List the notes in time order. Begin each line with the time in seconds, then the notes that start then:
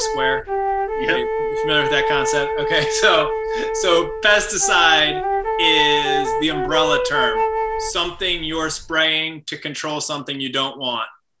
0.00 A4
0.46 G4
0.87 A4
4.59 G4
5.02 F#4
5.22 G4
5.43 A4
6.04 G4
6.23 A4
6.48 F#4
6.69 B4
7.12 A4